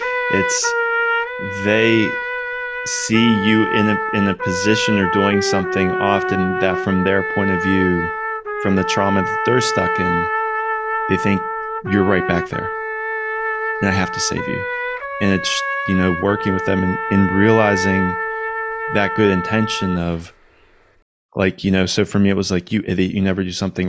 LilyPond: \new Staff \with { instrumentName = "trumpet" } { \time 4/4 \tempo 4 = 96 b'4 ais'4 b'2~ | b'4 a'2 b'4 | a'8 g'8 fis'2 a'4~ | a'4. gis'8 a'2~ |
a'2. fis'4 | a'2. b'4 | cis''2 a'2~ | a'1 | }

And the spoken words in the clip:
It's they see you in a in a position or doing something often that from their point of view from the trauma that they're stuck in they think you're right back there and i have to save you and it's you know working with them and in realizing that good intention of like you know so for me it was like you idiot you never do something